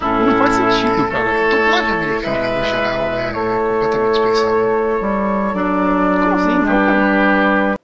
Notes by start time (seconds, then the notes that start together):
0.00 A2 C#4 E4 A4
1.08 A3 E4 A4 C#5
2.22 G#3 B4 E5
3.33 A3 A4 C#5
5.00 G3
5.53 F#3 D4 D5
6.65 G3 G4 B4